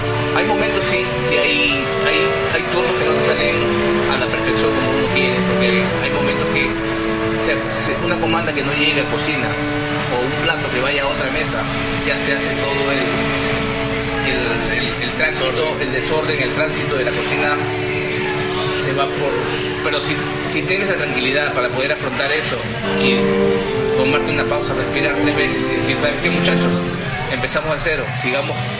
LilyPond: <<
  \new Staff \with { instrumentName = "violin" } { \time 4/4 \tempo 4 = 71 d''2 e''4 d''4~ | d''4 cis''4 d''4 b'4 | cis''2 fis''2~ | fis''4 e''2.~ |
e''2 d''2~ | d''1~ | d''2. ais'4 | a'4 g'2 f'4 | }
  \new Staff \with { instrumentName = "violin" } { \time 4/4 a'4 b'4 cis''4 b'4~ | b'4 a'2 b'4 | a'1~ | a'1~ |
a'1~ | a'1~ | a'2. g'4~ | g'8 f'4 e'16 d'16 e'4 c'4 | }
  \new Staff \with { instrumentName = "viola" } { \time 4/4 fis'2 g'4 fis'4 | f'4 e'4 fis'4 e'4~ | e'2 d'2~ | d'4 cis'2.~ |
cis'2 fis'2~ | fis'1~ | fis'2. d'4 | c'4 d'4 c'8 ais8 a4 | }
  \new Staff \with { instrumentName = "cello" } { \time 4/4 d'4 b4 ais4 b8 a8 | gis4 a4 fis4 gis4 | a4 a,4 d2~ | d4 a2.~ |
a2 d2~ | d1~ | d2. g4 | a4 ais4 c'4 f4 | }
>>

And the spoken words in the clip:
hay momentos sí y hay, hay, hay turnos que no te salen a la perfección como uno quiere, porque hay momentos que se- una comanda que no llega a cocina o un plato que vaya a otra mesa, ya se hace todo el, el, el- el tránsito, Desorden. el desorden, el tránsito de la cocina se va por... Pero si, si tienes la tranquilidad para poder afrontar eso y tomarte una pausa, respirar tres veces y decir, ¿sabes qué muchachos? Empezamos de cero, sigamos,